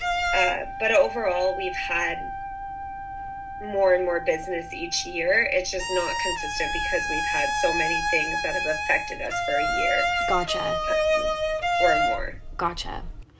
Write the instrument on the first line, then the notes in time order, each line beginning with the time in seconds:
violin
0.00 F5
0.57 G5
5.79 A#5
6.37 G#5
9.30 F5
10.47 D#5
11.61 F5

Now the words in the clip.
uh, but overall, we've had more and more business each year. It's just not consistent because we've had so many things that have affected us for a year. Gotcha. Um, or more. Gotcha.